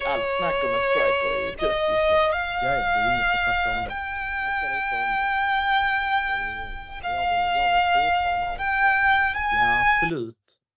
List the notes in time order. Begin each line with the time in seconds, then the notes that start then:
0.00 C#5
1.58 D#5
2.32 F5
3.89 G5
7.02 F5
8.58 G5
9.34 G#5